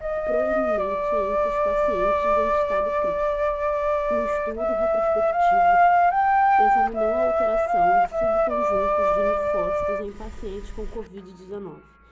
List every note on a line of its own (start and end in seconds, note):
0.00 0.78 D#5
0.78 4.53 D5
4.56 5.32 E5
5.32 6.10 F5
6.10 6.89 G5
6.94 7.67 E5
7.67 8.06 F5
8.11 8.49 E5
8.49 10.07 D5